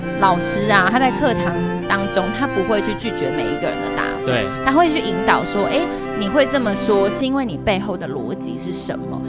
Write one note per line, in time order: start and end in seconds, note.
0.00 0.30 C4
0.00 0.61 E4
0.00 0.93 C5
0.00 0.60 G5
0.34 0.62 A#3
0.61 0.91 A3
0.61 2.41 F4
0.61 1.81 A5
0.91 1.21 G3
0.91 1.23 A#4
1.23 1.83 F3
1.23 1.53 C5
1.53 1.81 A4
1.81 2.38 A#3
1.81 2.41 D5
1.81 3.01 G5
2.38 2.98 C4
2.38 3.01 E4
2.38 2.70 C5
2.70 3.00 A#4
3.02 3.62 D4
3.02 3.60 F4
3.02 3.60 A4
3.02 4.23 F5
3.60 4.20 B3
3.60 4.20 D4
3.60 4.80 G4
4.20 4.79 C4
4.20 5.40 C4
4.20 4.80 E5
4.80 5.42 A3
4.80 5.42 A4
4.80 6.00 F5
5.40 5.99 B3
5.40 6.00 D4
5.40 6.92 G4
5.99 6.59 C4
5.99 6.61 C4
5.99 6.64 E5
6.59 7.19 G3
6.59 7.21 B3
6.59 7.21 D5
6.94 7.21 F4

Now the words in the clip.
老师啊，他在课堂。当中，他不会去拒绝每一个人的答复，对，他会去引导说，哎，你会这么说，是因为你背后的逻辑是什么？